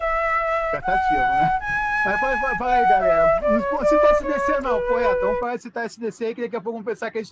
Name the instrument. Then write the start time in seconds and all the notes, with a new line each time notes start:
flute
0.00 E5
0.81 F#5
1.60 G#5
2.62 F#5
3.00 E5
3.41 D5
3.58 C#5
3.81 D5
4.22 C#5
4.64 B4